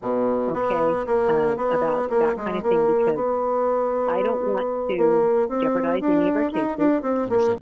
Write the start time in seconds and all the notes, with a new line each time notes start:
0.01 B2
0.53 B3
1.06 A#3
1.56 B3
2.09 A#3
2.36 G#3
2.62 A#3
3.14 B3
4.97 A#3
5.48 C4
6.00 D4
6.51 D#4
6.77 D4
7.02 C4
7.29 A#3